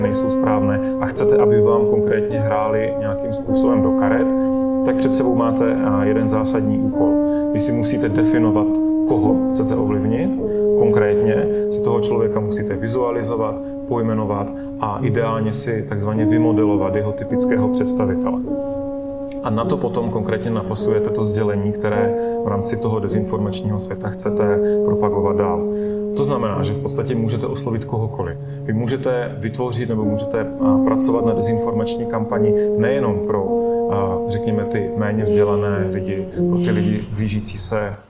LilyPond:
\new Staff \with { instrumentName = "tuba" } { \time 4/4 \tempo 4 = 52 c'4 gis4 cis'4 c'4~ | c'2 d'4 dis'4 | c'4 gis2 cis'4~ | cis'4 cis4 dis'8 cis'8 b4 |
cis'4 fis4 gis4 ais4 | fis4 gis2 cis4~ | cis2 cis'8 c'8 ais4 | gis4 ais4. gis8 fis8 f8 | }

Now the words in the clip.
nejsou správné a chcete, aby vám konkrétně hráli nějakým způsobem do karet, tak před sebou máte jeden zásadní úkol. Vy si musíte definovat, koho chcete ovlivnit konkrétně si toho člověka musíte vizualizovat, pojmenovat a ideálně si takzvaně vymodelovat jeho typického představitele. A na to potom konkrétně napasujete to sdělení, které v rámci toho dezinformačního světa chcete propagovat dál. To znamená, že v podstatě můžete oslovit kohokoliv. Vy můžete vytvořit nebo můžete pracovat na dezinformační kampani nejenom pro, řekněme, ty méně vzdělané lidi, pro ty lidi blížící se